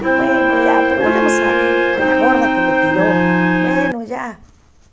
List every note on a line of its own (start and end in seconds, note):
0.00 0.49 C4
0.00 0.98 E4
0.00 3.92 C5
0.00 1.00 G5
0.49 0.98 A#3
1.00 1.48 A3
1.00 1.97 F4
1.00 1.98 G#5
1.48 1.97 A#3
1.97 2.96 C4
1.97 3.92 D#4
1.97 2.97 G5
2.96 3.92 F3
2.96 3.92 G#5